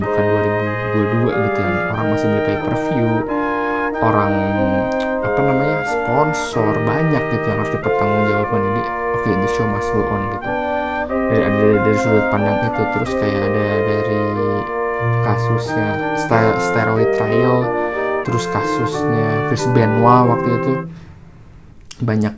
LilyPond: <<
  \new Staff \with { instrumentName = "trumpet" } { \time 4/4 \tempo 4 = 92 dis''2 f''4 g''4~ | g''4 gis''4 g''2 | f''2 dis''2 | f''4 d''2. |
g''4 dis''4 f''4 g''8 f''8 | dis''2 d''2 | g''4 f''4 dis''4 d''4 | c''4 d''4 b'4 c''4 | }
  \new Staff \with { instrumentName = "horn" } { \time 4/4 c''2 d''4 dis''4 | ais'2. c''4~ | c''4 ais'2. | c''4 ais'2. |
d''4 c''2 d''4 | c''2 ais'2~ | ais'4 a'4 g'4 f'8 g'8 | a'2 g'2 | }
  \new Staff \with { instrumentName = "trombone" } { \time 4/4 dis'4 gis'2 ais'4 | dis'4 f'4 dis'2~ | dis'4 d'4 g'2 | f'1 |
d'4 g'4 f'8 dis'8 d'4 | g'4 f'2. | dis'8 d'8 c'4 ais8 c'8 d'8 dis'8 | f'4 fis'4 d'4 c'4 | }
  \new Staff \with { instrumentName = "tuba" } { \time 4/4 gis2 g8 f8 dis4 | dis'4 d'4 dis'4 c'4 | gis4 ais4 dis2 | a4 ais2. |
b4 c'2 b4 | c'8 ais8 a4 ais4 ais,4 | dis4 f4 g8 a8 ais4 | f8 dis8 d4 g4 e4 | }
>>